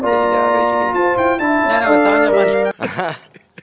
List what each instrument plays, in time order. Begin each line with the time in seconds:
0.00 tuba A#3, trombone F4, horn D5, trumpet A#5
0.94 tuba F4, horn C5, trumpet A5
1.17 tuba E4, trumpet G5
1.39 tuba D4, trombone E4, horn E5, trumpet A5
1.63 tuba C#4
1.83 tuba D4, trombone A4, horn D5, trumpet F5
2.27 tuba G3, trombone A#4, trumpet E5
2.52 trumpet F5
2.64 trumpet G5